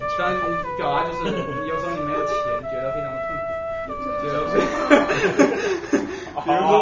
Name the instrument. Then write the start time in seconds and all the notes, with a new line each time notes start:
flute
0.00 D5
0.63 B4
1.30 C#5
1.95 D5
2.62 E5
3.88 D5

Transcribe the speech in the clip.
当然，你表达就是有时候你没有钱，觉得非常的痛苦。就 比如说比如